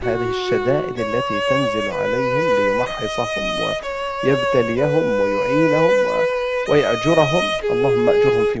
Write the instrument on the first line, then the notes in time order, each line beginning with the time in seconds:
violin
0.02 F#4
0.96 C#5
1.90 B4
2.86 D#5
3.82 C#5
4.76 B4
6.66 D#5
7.61 G#4